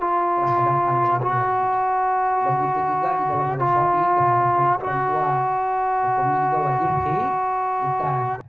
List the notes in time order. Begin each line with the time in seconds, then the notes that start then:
0.00 F4
1.22 F#4
3.59 F4
4.79 F#4